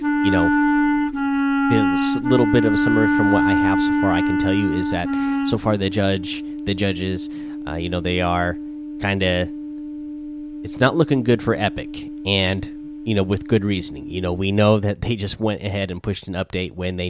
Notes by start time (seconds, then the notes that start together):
0.00 D4
1.12 C#4
2.21 D4
5.01 C#4
5.57 D4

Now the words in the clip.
You know, the little bit of a summary from what I have so far, I can tell you is that so far the judge, the judges, uh, you know, they are kind of. It's not looking good for Epic, and you know, with good reasoning. You know, we know that they just went ahead and pushed an update when they